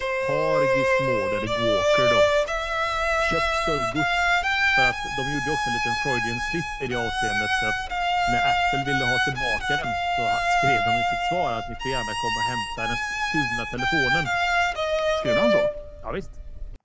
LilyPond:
\new Staff \with { instrumentName = "violin" } { \time 4/4 \tempo 4 = 122 c''2. d''4~ | d''4 e''2. | f''4 g''4 gis''2~ | gis''2 fis''2 |
f''2 fis''4 gis''8 fis''8 | f''1 | ais''2 gis''2 | g''4 f''4 dis''4 d''4 | }